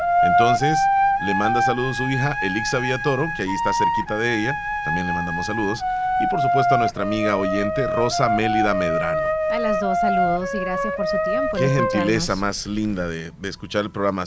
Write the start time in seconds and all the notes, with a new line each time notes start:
0.00 F5
0.59 G5
1.16 G#5
1.43 G5
1.72 G#5
3.46 A#5
4.05 G#5
5.78 F#5
6.32 F5
6.95 D#5
8.10 F5
8.40 F#5
8.66 D#5
9.81 F5
10.40 C#5
10.96 D#5
11.55 C5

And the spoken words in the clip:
Entonces, le manda saludos a su hija Elixa Villatoro, que ahí está cerquita de ella. También le mandamos saludos. Y por supuesto a nuestra amiga oyente Rosa Mélida Medrano. A las dos saludos y gracias por su tiempo. Qué gentileza más linda de, de escuchar el programa.